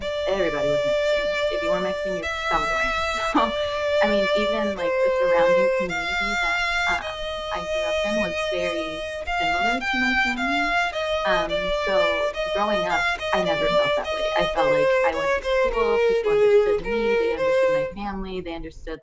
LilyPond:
\new Staff \with { instrumentName = "violin" } { \time 4/4 \tempo 4 = 107 d''1 | e''2 d''2~ | d''8 c''2 f''4.~ | f''8 dis''2.~ dis''8~ |
dis''8 f''4 g''4 f''4 dis''8~ | dis''8 d''4. dis''4 f''8 dis''8 | d''4 dis''4 c''4 cis''8 c''8 | ais'4 gis'4 ais'4 c''4 | }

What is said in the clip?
mm-hmm. everybody was Mexican. If you were Mexican, you're Salvadorian. So, I mean, even like the surrounding community that um, I grew up in was very similar to my family. Um, so, growing up, I never felt that way. I felt like I went to school, people understood me, they understood my family, they understood